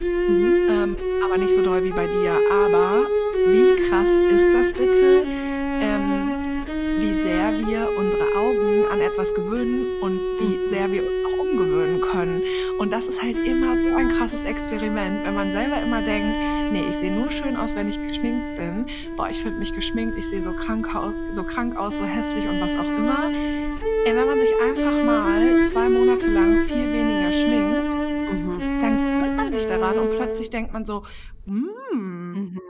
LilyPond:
\new Staff \with { instrumentName = "viola" } { \time 4/4 \tempo 4 = 63 f'4 fis'4 gis'4. fis'8 | f'4 fis'8 cis'4. dis'4 | gis'2 fis'2~ | fis'2 e'4 d'4~ |
d'1 | e'2. d'4~ | d'4 a'4 d'8 e'8 fis'8 e'8 | d'2 cis'4 a4 | }